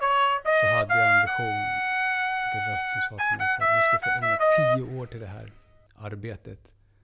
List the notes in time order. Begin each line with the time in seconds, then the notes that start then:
0.00 C#5
0.45 D#5
0.89 F5
1.26 F#5
3.17 G#5
3.38 F#5
3.59 E5
4.02 F#5
4.21 E5
4.39 D#5